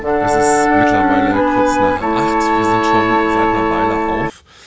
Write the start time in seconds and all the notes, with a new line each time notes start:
0.00 D3 D4 A4 F#5
0.68 D4
0.99 C#4
1.31 B3 B4 G#5
1.99 A3 E4 C#5 A5